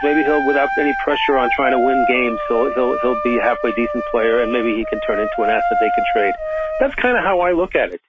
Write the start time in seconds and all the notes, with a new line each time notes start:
0.00 G5
1.08 A5
1.31 G5
1.61 F5
2.13 D5
4.80 D#5
5.32 F5
6.36 D#5